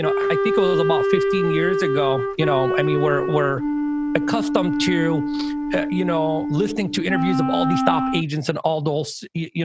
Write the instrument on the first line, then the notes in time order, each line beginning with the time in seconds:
clarinet
0.00 G4
2.37 F#4
3.55 D4
7.06 C4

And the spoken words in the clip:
know, I think it was about 15 years ago. You know, I mean, we're we're accustomed to uh, you know, listening to interviews of all these top agents and all those, you